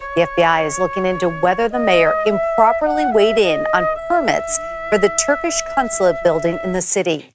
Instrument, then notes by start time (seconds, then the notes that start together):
flute
0.00 C#5
1.70 D#5
2.25 E5
2.83 F#5
3.11 E5
3.42 D#5
3.95 E5